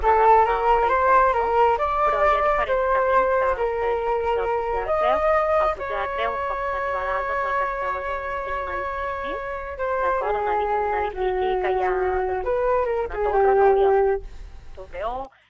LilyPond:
\new Staff \with { instrumentName = "flute" } { \time 4/4 \tempo 4 = 135 a'4 ais'4 c''4 ais'4 | d''2 c''2 | ais'2. dis''4~ | dis''4 cis''2.~ |
cis''1~ | cis''2 c''4 gis'4~ | gis'4 fis'2. | b'4 ais'8 gis'8 g'2 | }